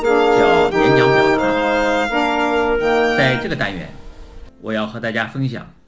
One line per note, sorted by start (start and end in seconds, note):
0.00 0.69 A#3
0.00 0.70 D4
0.00 0.70 G#4
0.00 0.71 F5
0.70 1.42 D#3
0.70 2.08 D#4
0.70 1.37 G4
0.70 1.38 G5
1.37 2.09 G#3
1.37 2.06 C5
1.37 2.76 F5
2.08 2.78 A#3
2.08 2.77 D4
2.08 3.47 A#4
2.77 3.48 D#3
2.77 3.46 A#3
2.77 3.49 G5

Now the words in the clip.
叫演讲表达。在这个单元，我要和大家分享